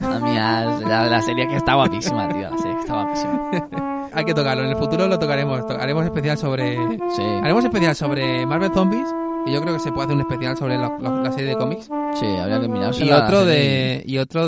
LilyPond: \new Staff \with { instrumentName = "saxophone" } { \time 4/4 \tempo 4 = 147 c'8 d'8 e'8 d'8 e'2~ | e'4 d'4 e'4 d'4~ | d'4 cis'4 a2~ | a1 |
d'8 e'8 f'2 e'8 d'8 | e'1~ | e'2 d'4 c'4 | a4 d'4. c'8 b4 | }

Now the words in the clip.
A mí la, la serie que está guapísima, tío. La serie que está guapísima. Hay que tocarlo, en el futuro lo tocaremos, to- haremos especial sobre Sí. haremos especial sobre Marvel Zombies, que yo creo que se puede hacer un especial sobre los- los- la serie de cómics Sí, habría que mirarse y otro de y otro